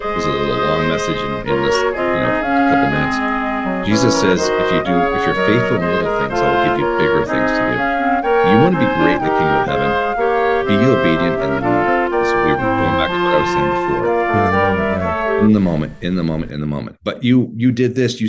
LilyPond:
<<
  \new Staff \with { instrumentName = "flute" } { \time 4/4 \tempo 4 = 124 dis''2. cis''4 | dis''4 f''4 dis''2 | cis''4 dis''4 f''8 fis''8 dis''4~ | dis''4 f''4 cis''4 dis''4 |
f''4 g''4 gis''4 g''4 | f''2 e''2 | f''4 g''2 a''4~ | a''4 f''4 g''8 e''4. | }
  \new Staff \with { instrumentName = "oboe" } { \time 4/4 c''2. ais'4 | gis'1~ | gis'8 ais'8 c''4 cis''2 | c''8 ais'8 c''4 ais'4 gis'4~ |
gis'4 cis''4 c''4 ais'4 | c''4 cis''4 c''4. ais'8 | a'4 d''4 c''2~ | c''4 d''2 cis''4 | }
  \new Staff \with { instrumentName = "clarinet" } { \time 4/4 gis'2. f'8 fis'8 | f'8 dis'8 cis'4 c'2 | cis'4 fis'4 gis'4 ais'4 | gis'4 f'2 dis'4 |
cis'8 c'8 ais'4 dis'8 f'8 g'4 | gis'4 g'2. | f'2 e'4 f'4~ | f'2 ais'4 a'8 g'8 | }
  \new Staff \with { instrumentName = "bassoon" } { \time 4/4 gis2. ais4 | c'4 cis'4 gis4. fis8 | e4 dis4 cis4 fis4 | gis4 a4 ais4 c'4 |
cis'4 ais4 c'8 d'8 dis'4 | gis4 ais4 c'4 c8 cis'8 | d'8 c'8 ais4 c'4 f4~ | f4 ais8 a8 g4 a4 | }
>>